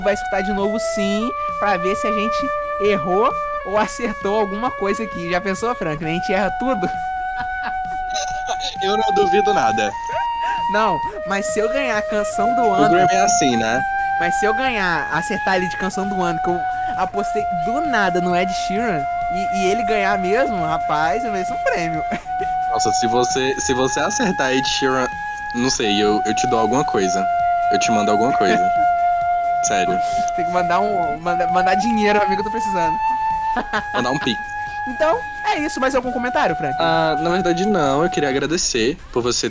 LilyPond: \new Staff \with { instrumentName = "flute" } { \time 4/4 \tempo 4 = 50 fis''8 e''8 d''2 cis''4~ | cis''4 fis''2~ fis''16 g''8.~ | g''16 ais''4 dis''4 f''4 g''8.~ | g''16 gis''4 fis''4 f''4.~ f''16~ |
f''2~ f''8 fis''4 gis''8~ | gis''4. fis''4 f''4.~ | f''2 fis''8 gis''8 a''4 | gis''2 fis''2 | }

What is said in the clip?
vai escutar de novo sim, para ver se a gente errou ou acertou alguma coisa aqui. Já pensou, Franklin? A gente erra tudo? Eu não duvido nada. Não, mas se eu ganhar a canção do O ano. Grammy é assim, né? Mas se eu ganhar, acertar ali de canção do ano, que eu apostei do nada no Ed Sheeran, e, e ele ganhar mesmo, rapaz, eu mereço um prêmio. Nossa, se você, se você acertar Ed Sheeran, não sei, eu, eu te dou alguma coisa. Eu te mando alguma coisa. Sério. Tem que mandar um. Mandar, mandar dinheiro, amigo, eu tô precisando. Mandar um pic. Então, é isso. Mais algum comentário, Frank? Ah, na verdade, não. Eu queria agradecer por você